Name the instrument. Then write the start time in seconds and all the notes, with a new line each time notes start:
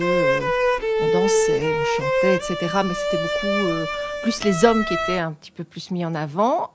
violin
0.00 C5
0.40 B4
0.80 A4
1.60 A#4
2.00 C5
2.39 D5
4.40 E5